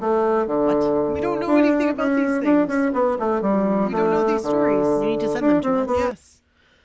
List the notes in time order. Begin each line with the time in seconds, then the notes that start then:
0.00 A3
0.46 D3
1.46 D4
1.96 C#4
2.43 D4
2.67 C#4
2.93 B3
3.19 A3
3.41 G3
3.91 A3
4.42 D3
5.40 D4
5.62 C4
5.86 B3